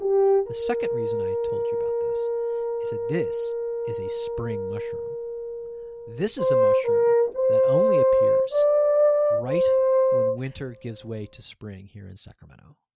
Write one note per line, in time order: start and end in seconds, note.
0.00 0.46 G4
0.46 6.36 A#4
6.37 6.84 C5
6.84 7.31 A#4
7.34 8.51 C5
8.51 9.45 D5
9.46 10.40 C5